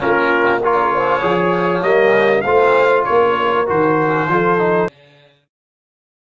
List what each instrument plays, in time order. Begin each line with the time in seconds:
0.00 tuba A#3, trombone C#4, horn F4, trumpet A#4
0.62 trombone F4, horn A#4, trumpet C#5
0.94 horn C5
1.20 tuba F3, trombone G#4, horn C#5
1.82 tuba G3, trombone A#3, trumpet D#5
2.41 tuba A3, trombone F4, horn C5, trumpet F5
3.04 tuba A#3, horn A#4, trumpet C#5
3.66 tuba D#3, trombone F#4, trumpet C5
4.28 tuba F3, trombone F4, horn A4
4.58 trombone D#4